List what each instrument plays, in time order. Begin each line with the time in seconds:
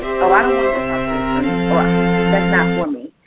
0.00 cello C4, viola G4, violin C5 E5
0.73 cello C3, viola C4
1.07 violin A#4
1.43 cello F3, violin A4 F5